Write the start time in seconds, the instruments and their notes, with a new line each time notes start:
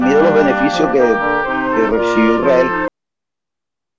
0.00 bassoon G3, clarinet A#3, oboe D4, flute G4
0.71 bassoon F3
0.97 bassoon D#3, oboe G4, flute A#4
1.19 bassoon D3
1.44 bassoon C3, clarinet D#4, flute C5
1.71 oboe A4
1.91 bassoon A#2, clarinet F4, oboe A#4, flute D5
2.41 bassoon F3, oboe A4, flute C5
2.68 clarinet D#4